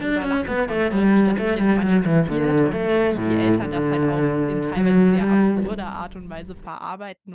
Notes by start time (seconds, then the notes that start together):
0.00 D4
0.22 C#4
0.47 B3
0.69 A3
0.91 G3
1.38 A3
1.58 G3
1.81 F#3
2.05 E3
2.28 D3
2.71 A3
3.16 A2
3.62 D3
4.75 F#3
5.19 G3